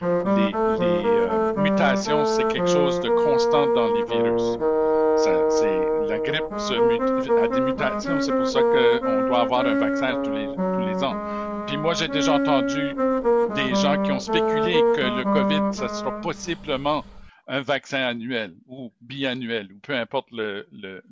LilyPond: \new Staff \with { instrumentName = "bassoon" } { \time 4/4 \tempo 4 = 118 f8 g8 a8 f8 ais8 a8 g4 | a4 f4 ais2 | ais,4 dis2.~ | dis8. gis8 ais8 c'8 ais8 c'8 gis8 cis'16~ |
cis'16 c'8 ais4 c'4 cis'4 cis16~ | cis8. fis4 gis2 cis'16~ | cis'4. c'8 ais8 gis8 g4 | a4 ais8 gis8 g4 gis4 | }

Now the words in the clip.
les, les euh, mutations, c'est quelque chose de constant dans les virus. C'est la grippe se mute, a des mutations, c'est pour ça qu'on doit avoir un vaccin tous les tous les ans. Puis moi, j'ai déjà entendu des gens qui ont spéculé que le COVID, ça sera possiblement un vaccin annuel ou biannuel ou peu importe le,